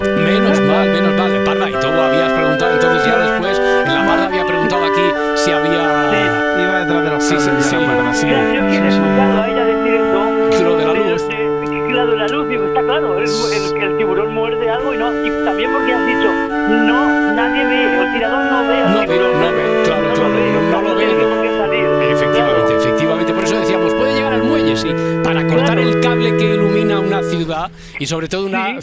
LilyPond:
<<
  \new Staff \with { instrumentName = "clarinet" } { \time 4/4 \tempo 4 = 70 d''2 e''4 fis''4 | g''4 a''8 b''8 fis''2~ | fis''2 e''2~ | e''4 fis''2.~ |
fis''2~ fis''16 a''4 fis''8.~ | fis''16 g''4 fis''8 e''8 d''4.~ d''16~ | d''16 cis''4 d''4.~ d''16 cis''4~ | cis''4 b'2. | }
  \new Staff \with { instrumentName = "clarinet" } { \time 4/4 b'2 c''2 | d''8 e''8 d''2. | a'4 b'2 a'4~ | a'1~ |
a'1~ | a'16 b'4 cis''4 b'4.~ b'16~ | b'16 a'2.~ a'8.~ | a'2 gis'2 | }
  \new Staff \with { instrumentName = "clarinet" } { \time 4/4 g'2. a'4 | g'8 e'8 fis'8 g'8 a'2 | d'2. cis'4~ | cis'4 d'2.~ |
d'2~ d'16 e'4 d'8.~ | d'4~ d'16 cis'4 fis'4 e'8.~ | e'4~ e'16 fis'4 e'4.~ e'16~ | e'1 | }
  \new Staff \with { instrumentName = "cello" } { \time 4/4 g2 c'4 b8 a8 | b8 cis'8 d'2.~ | d'8 cis'8 b8 a8 g4 a4~ | a4 d2.~ |
d4~ d16 d'4 cis'4 d'8.~ | d'16 b4 ais4 b8 a8 gis8.~ | gis16 a4 d4 a4.~ a16 | a,4 e2. | }
>>